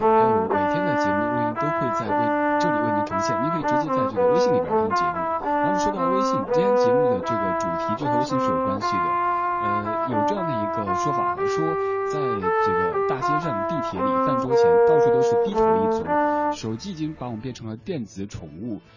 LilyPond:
\new Staff \with { instrumentName = "trombone" } { \time 4/4 \tempo 4 = 116 a4 d'2 e'4 | d'2 e'4 d'8 c'8 | b4 a8 f'8 e'8 d'4 c'8~ | c'8 b4. e'4. d'8 |
c'4 f'2 e'8 d'8 | e'4 f'4 g'2 | a'4 g'8 f'8 e'4 c'4 | ais2 a4 d'4 | }